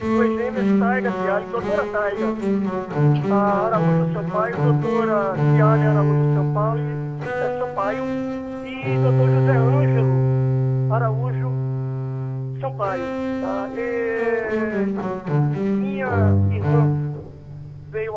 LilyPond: \new Staff \with { instrumentName = "double bass" } { \time 4/4 \tempo 4 = 112 a4 g4 fis4 gis4 | a8 g8 fis8 d8 g8 fis8 e4 | fis8 d8 a4 d2~ | d4. b4 c'4.~ |
c'8 c2.~ c8~ | c1 | c'2~ c'8 ais8 a8 g8 | fis8 d8 g4 g,4 d4 | }